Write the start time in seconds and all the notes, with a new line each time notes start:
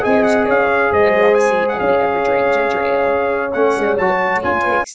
0.00 C4 G#4 D#5 G#5
0.23 F#5
0.45 C#4 C#5 F5
0.90 G#3 C5 D#5
1.34 G#5
1.68 F#5
1.79 C#4 C#5 F5
3.52 A3 C#4 F#5
3.76 G#3
3.97 F#3 F#4 A5
4.43 C#4 F4 G#5
4.62 B4